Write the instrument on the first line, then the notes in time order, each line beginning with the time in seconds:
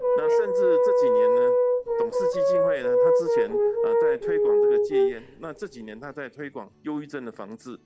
horn
0.00 B4
0.20 A#4
0.44 B4
1.86 A#4
2.12 B4
2.32 C#5
2.80 B4
3.24 A#4
3.50 G#4
3.72 A#4
4.21 G#4
4.90 G4